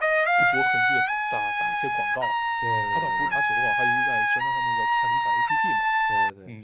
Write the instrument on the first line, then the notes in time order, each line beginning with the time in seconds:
trumpet
0.00 D#5
0.26 F5
0.53 F#5
1.07 G#5
2.21 A#5
3.30 G#5
4.40 A#5
5.48 A5